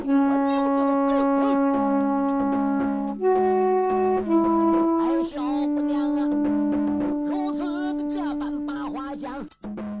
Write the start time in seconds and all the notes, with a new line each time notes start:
0.00 C#4
3.16 F#4
4.22 E4
5.28 D4